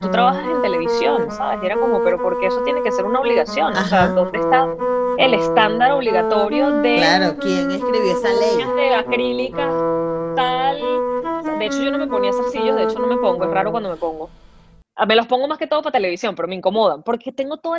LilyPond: \new Staff \with { instrumentName = "bassoon" } { \time 4/4 \tempo 4 = 139 fis4 b4 ais4 gis4 | ais4 b2~ b8 ais8 | gis4 fis4 e4 b4 | e2 a4 d'4~ |
d'4 cis'4 b4 ais4 | b4 b,4 e2~ | e4 b4 e'8 dis'8 cis'4 | b4 a4 b4 e4 | }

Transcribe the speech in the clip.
Tú trabajas en televisión, ¿sabes? Y era como, pero ¿por qué eso tiene que ser una obligación? O sea, Ajá. ¿dónde está el estándar obligatorio de Claro, ¿quién escribió esa ley? uñas de acrílicas, tal. De hecho, yo no me ponía zarcillos, de hecho, no me pongo, es raro cuando me pongo. Ah, Me los pongo más que todo para televisión, pero me incomodan, porque tengo toda